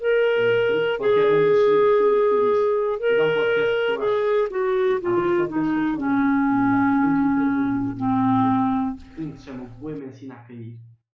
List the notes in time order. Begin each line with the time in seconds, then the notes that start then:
0.00 A#4
1.00 G#4
2.99 A#4
3.98 G#4
4.50 F#4
5.00 F4
5.48 D#4
5.97 C#4
7.96 C4